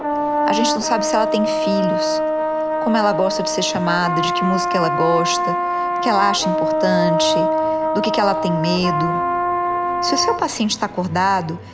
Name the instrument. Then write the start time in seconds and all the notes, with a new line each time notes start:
trombone
0.00 D4
0.81 D#4
4.02 F4
6.40 D#4
8.82 F4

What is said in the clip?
A gente não sabe se ela tem filhos, como ela gosta de ser chamada, de que música ela gosta, que ela acha importante, do que, que ela tem medo. Se o seu paciente está acordado